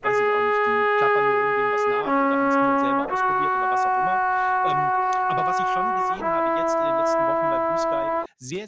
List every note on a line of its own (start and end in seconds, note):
0.03 2.05 G#4
2.05 3.08 C#4
3.08 6.19 F#4
6.21 8.26 E4